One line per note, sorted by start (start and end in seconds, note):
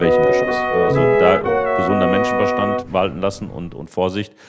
0.00 0.46 B3
0.00 0.22 B3
0.00 0.48 F#4
0.00 0.94 D#5
0.22 0.46 C#4
0.46 0.71 B3
0.46 0.94 F#4
0.46 1.44 B4
0.71 0.95 A3
0.94 1.43 G#3
0.94 1.41 G#4
0.94 1.41 E5
1.43 1.87 A#3
1.43 2.86 F#4
1.43 1.91 C#5
1.43 1.65 F#5
1.65 1.89 E5
1.87 2.82 B3
1.87 2.86 B4
1.87 2.84 D#5